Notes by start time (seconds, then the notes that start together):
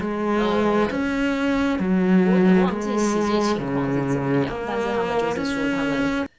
0.00 G#3
0.90 C#4
1.79 F#3
2.69 G#3
3.58 C#3
4.47 A#3
5.36 C#4